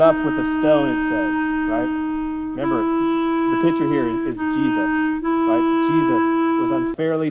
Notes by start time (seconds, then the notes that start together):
0.00 D#4
2.59 E4
4.34 D#4
5.21 E4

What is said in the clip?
up with a stone, it says, right? Remember, the picture here is, is Jesus, right? Jesus was unfairly